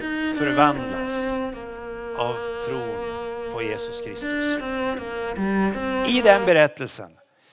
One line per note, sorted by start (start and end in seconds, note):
0.00 0.35 D#4
0.35 0.73 D4
0.77 1.52 C4
1.52 4.21 A#3
4.21 4.59 D4
4.59 4.97 C4
4.97 5.35 A#3
5.36 5.74 G3
5.74 6.12 C4
6.12 6.50 A#3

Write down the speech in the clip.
förvandlas av tron på Jesus Kristus. I den berättelsen